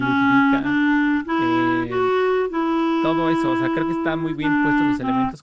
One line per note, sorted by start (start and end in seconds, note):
0.00 0.62 C#4
0.62 1.24 D4
1.25 1.88 E4
1.88 2.49 F#4
2.49 4.37 E4
4.39 4.99 D4
4.99 5.30 C4